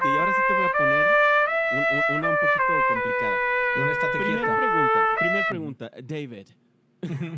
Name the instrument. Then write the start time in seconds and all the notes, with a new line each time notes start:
trumpet
0.00 C5
0.73 D5
1.47 E5
2.22 D5
2.58 C5
2.95 B4
4.42 A4
5.16 E5